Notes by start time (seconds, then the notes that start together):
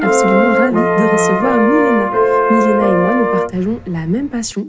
0.00 A3 C4 C5 F5
0.69 F3 F4 A4 D#5
1.40 A#3 A#4 D5
2.11 A3 C5
2.79 A#3 D5
3.16 A#4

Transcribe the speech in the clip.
absolument ravie de recevoir Milena. Milena et moi, nous partageons la même passion